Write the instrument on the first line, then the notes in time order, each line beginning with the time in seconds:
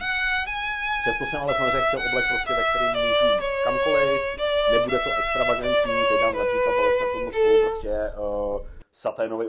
violin
0.00 F#5
0.46 G#5
1.48 E5
1.96 F#5
2.46 E5
2.94 D5
3.39 C#5
4.37 D5
4.88 E5
5.63 D5
5.85 C#5
6.33 B4
7.32 A4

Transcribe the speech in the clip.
Přesto jsem ale samozřejmě chtěl oblek prostě, ve kterým můžu jít kamkoliv, nebude to extravagantní, teď dám za příklad, bavili jsme se tomu spolu prostě uh, saténový